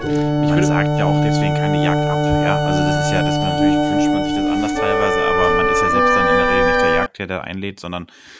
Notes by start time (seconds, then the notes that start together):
0.00 D3 D4 A4 F#5
3.56 D4
4.73 C#4 A4 D5
5.91 B3 B4 G5